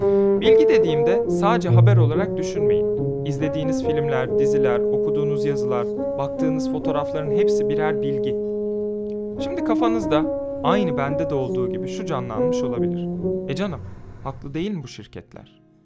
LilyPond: \new Staff \with { instrumentName = "tuba" } { \time 4/4 \tempo 4 = 141 g4 a4 ais4 f4 | ais,4 fis4 gis4 cis4 | cis'8 c'8 ais4 gis2~ | gis2 cis'4 c'4 |
cis'4 gis2.~ | gis2 cis'8 dis'8 e'8 dis'8 | cis'4 b4 cis'4 fis4~ | fis4 b4 f4 fis4 | }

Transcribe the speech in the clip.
Bilgi dediğimde sadece haber olarak düşünmeyin. İzlediğiniz filmler, diziler, okuduğunuz yazılar, baktığınız fotoğrafların hepsi birer bilgi. Şimdi kafanızda aynı bende de olduğu gibi şu canlanmış olabilir. E canım, haklı değil mi bu şirketler?